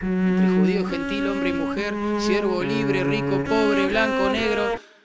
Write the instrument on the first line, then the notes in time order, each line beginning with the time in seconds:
cello
0.01 F#3
0.89 C#4
1.76 G#3
2.59 C#3
3.45 C#4
3.92 C4
4.39 A#3